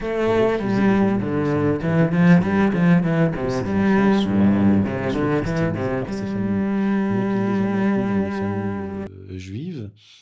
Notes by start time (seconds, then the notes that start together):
0.00 A3
0.59 G3
1.20 D3
1.82 E3
2.12 F3
2.42 G3
2.72 F3
3.03 E3
3.36 C3
3.64 G3
4.25 G2
4.84 C3
5.13 D3
5.45 E3
5.74 C3
6.07 G3